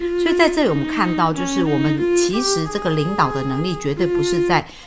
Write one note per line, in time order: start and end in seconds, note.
0.00 0.65 F4
0.67 1.33 D#4
1.34 1.66 C#4
1.66 1.98 D#4
1.98 2.31 F4
2.32 2.65 G4
2.65 3.97 G#4
3.97 4.60 F4